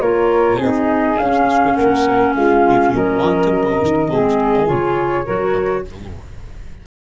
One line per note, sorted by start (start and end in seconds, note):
0.00 0.58 A#3
0.00 0.60 F4
0.00 0.58 A#4
0.00 0.59 C#5
0.58 1.16 C4
0.58 1.18 D#4
0.58 1.74 G#4
0.58 1.18 D#5
1.18 4.09 C#4
1.18 1.77 C#4
1.18 1.75 F5
1.75 2.35 A#3
1.75 2.34 A#4
1.75 2.33 F#5
2.34 2.93 G#3
2.34 2.94 F4
2.34 2.93 F5
2.94 3.22 F#3
2.94 4.10 A#4
2.94 4.68 D#5
3.22 3.50 F3
3.50 3.79 F#3
3.81 4.10 D#3
4.10 4.68 G#3
4.10 4.65 C4
4.10 5.25 G#4
4.65 5.26 C#3
4.65 5.24 F4
4.65 5.84 C#5
5.25 5.86 F#3
5.25 5.84 F#4
5.25 5.83 A#4